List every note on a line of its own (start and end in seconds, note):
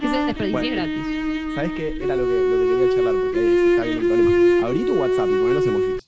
0.00 0.33 D4
0.36 2.00 D#4
2.00 3.33 F#4
3.33 3.82 F4
3.82 3.99 D#4
4.00 4.65 F4
4.65 5.98 F#4